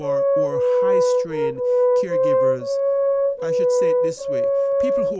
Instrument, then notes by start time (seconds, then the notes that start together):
horn
0.00 C#5
0.49 B4
1.29 A#4
1.55 B4
2.06 C5
2.58 C#5
3.37 B4
4.17 C#5